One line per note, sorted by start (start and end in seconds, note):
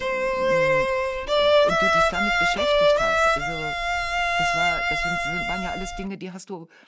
0.00 1.26 C5
1.27 1.69 D5
1.69 2.12 E5
2.13 2.56 F5
2.57 2.97 D5
2.97 3.39 E5
3.39 6.05 F5